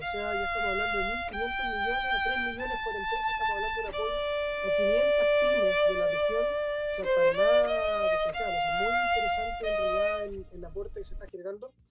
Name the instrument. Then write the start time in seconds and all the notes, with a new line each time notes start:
violin
0.00 F5
1.32 G5
2.58 A5
3.92 D5
7.04 C5
7.34 D5
7.67 D#5
8.33 F5
9.63 D#5